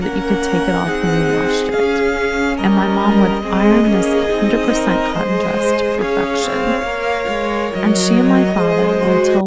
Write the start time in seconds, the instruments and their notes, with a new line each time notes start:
0.00 cello A#3, viola C#4, violin A#4 F#5
0.83 cello C4, viola D#4, violin G#4
1.71 cello C#4, viola C#4, violin F5
2.56 cello G3, violin A#4 D#5
3.42 cello G#3, viola C4, violin G#4
3.84 cello A#3, viola C#4
4.28 cello C4, viola D#4
4.73 violin A#4
5.13 cello G#3, viola G#4, violin C5
6.01 cello C#4, violin C#5 F5
6.42 cello C4
6.82 cello A#3, viola A#4
7.27 cello G#3
7.73 cello F#3, violin D#5
8.54 cello G#3, viola G#4, violin C5
9.00 viola F#4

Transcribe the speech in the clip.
that you could take it off when you washed it. And my mom would iron this 100% cotton dress to perfection. And she and my father went to a